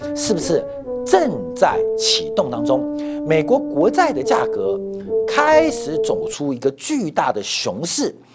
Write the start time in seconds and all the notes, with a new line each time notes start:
0.00 D4
0.42 C#4
0.85 B3
1.71 A3
2.53 D4
4.22 A3
4.62 G3
5.07 A3
5.51 A#3
5.91 A3